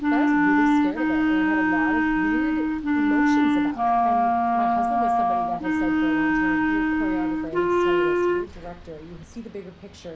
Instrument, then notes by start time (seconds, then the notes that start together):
clarinet
0.00 D4
0.93 D#4
2.82 D4
3.74 A#3
5.60 D#4
7.52 F4